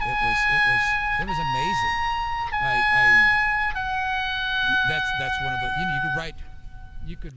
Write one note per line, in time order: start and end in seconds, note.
0.00 1.25 G#5
1.27 2.52 A#5
2.52 3.74 G#5
3.74 6.24 F#5